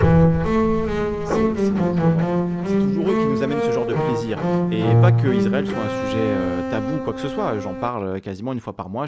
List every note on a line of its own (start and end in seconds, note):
0.01 0.44 E3
0.44 0.87 A3
0.87 1.30 G#3
1.34 1.55 A3
1.55 1.77 G3
1.78 1.98 F3
1.98 2.20 E3
2.20 2.63 F3
2.63 3.06 G3
3.07 3.49 A3
3.49 3.93 A#3
3.94 4.38 D#3
4.40 4.82 F3
4.82 5.25 A#2
5.25 5.69 G3
5.72 7.89 C4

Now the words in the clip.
Donc bon, c'est toujours c'est toujours eux qui nous amènent ce genre de plaisir. Et pas que Israël soit un sujet euh, tabou ou quoi que ce soit. J'en parle euh, quasiment une fois par mois.